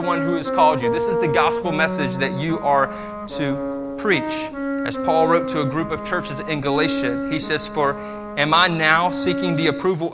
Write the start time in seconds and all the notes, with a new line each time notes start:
0.00 C#4
0.44 C4
0.80 A#3
1.62 F#3
2.47 G#3
3.28 C#3
4.11 D#4
4.51 C#4
4.92 C4
5.78 G#3
6.60 C#4
7.40 G#3
9.00 C#4